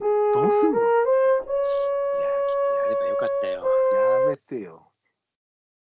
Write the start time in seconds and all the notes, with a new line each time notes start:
0.00 G#4
0.72 A#4
1.05 C5
1.46 C#5
3.61 C5